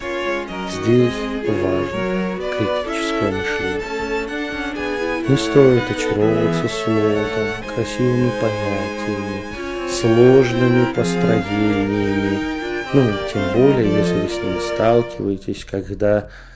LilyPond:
<<
  \new Staff \with { instrumentName = "violin" } { \time 4/4 \tempo 4 = 126 cis''4 dis''2 cis''4~ | cis''4 d''4 e''4 fis''4 | a''4 fis''4 gis''4 fis''4~ | fis''4 e''2 fis''4 |
gis''1~ | gis''4 g''2 f''4~ | f''4 g''2. | f''8 dis''8 d''8 dis''8 d''2 | }
  \new Staff \with { instrumentName = "violin" } { \time 4/4 f'4 ais'8 fis'8 gis'2 | ais'4 b'4 a'2~ | a'2 gis'4 cis''4 | b'8 a'8 gis'4 cis''2 |
c''1 | cis''2 c''8 ais'8 gis'4 | ais'2. dis''8 d''8 | c''8 ais'8 a'4 ais'2 | }
  \new Staff \with { instrumentName = "viola" } { \time 4/4 cis'2 c'4 f'4 | fis'2 e'4 d'4 | a4 d'4. e'4. | dis'4 b4 a'2 |
dis'1 | f'2 e'4 c'4 | d'4 dis'4. f'8 g'4 | c'4 f'2. | }
  \new Staff \with { instrumentName = "cello" } { \time 4/4 ais8 gis8 fis8 dis8 gis4 cis4 | fis4 b4 cis'4 d'4 | cis'4 d'8 cis'8 b4 a4 | b4 e4 a2 |
gis1 | cis'8 c'8 ais4 c'4 f4 | ais4 dis'4. d'8 c'8 ais8 | a8 g8 f4 ais2 | }
>>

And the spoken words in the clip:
Здесь важно критическое мышление. Не стоит очаровываться слогом, красивыми понятиями, сложными построениями, ну и тем более, если вы с ними сталкиваетесь, когда